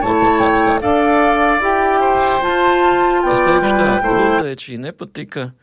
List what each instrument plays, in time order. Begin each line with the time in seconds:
0.00 bassoon A3, clarinet E4, oboe C#5, flute A5
0.39 flute G5
0.80 bassoon D4, clarinet A4, oboe D5, flute F5
1.60 bassoon E4, clarinet G4, flute G5
2.00 oboe C5
2.41 clarinet F4, bassoon F4, flute A5
3.22 bassoon B3, oboe D5, flute G5
3.61 bassoon G3, oboe B4
4.02 bassoon A3, clarinet E4, oboe C5